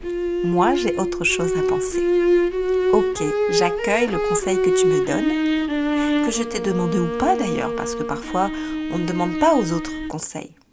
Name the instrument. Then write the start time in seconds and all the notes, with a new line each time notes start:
viola
0.03 F4
1.27 F#4
1.92 F4
2.51 F#4
3.15 G#4
3.78 A#4
4.11 G#4
4.42 F#4
5.06 D#4
5.68 D4
6.33 A#3
8.23 D#4